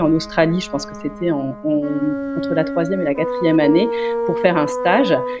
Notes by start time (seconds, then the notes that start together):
0.03 G#3
1.80 C#4
3.14 B3
3.59 A#3
4.48 B3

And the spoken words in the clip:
en Australie. Je pense que c'était en, entre la troisième et la quatrième année pour faire un stage.